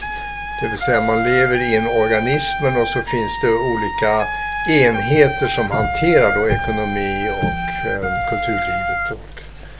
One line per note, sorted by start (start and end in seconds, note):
0.00 0.76 G#5
0.79 1.53 F5
1.53 3.05 G5
3.06 4.19 A#5
4.19 4.93 G#5
4.93 5.69 G5
5.71 6.47 F5
6.48 8.00 G5
8.01 9.13 F5